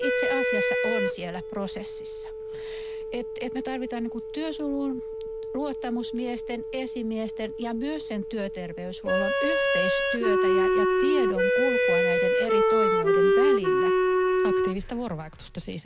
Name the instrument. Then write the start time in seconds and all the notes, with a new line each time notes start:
clarinet
0.00 B4
1.12 A4
9.05 C#5
10.20 F#4
11.34 B4
12.47 A4
13.04 G4
13.61 F#4